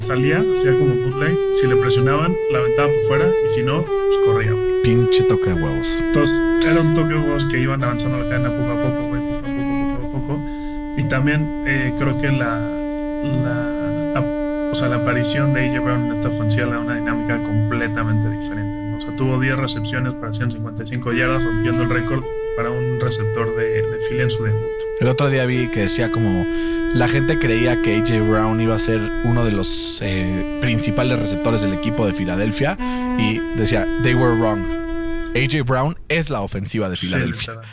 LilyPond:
\new Staff \with { instrumentName = "viola" } { \time 4/4 \tempo 4 = 54 fis'4 g'4 a'4. g'8 | fis'4 e'2 d'4~ | d'8 cis'8 d'2.~ | d'1~ |
d'2. e'4 | a'2. e'4~ | e'2. d'4~ | d'4. b8 e'2 | }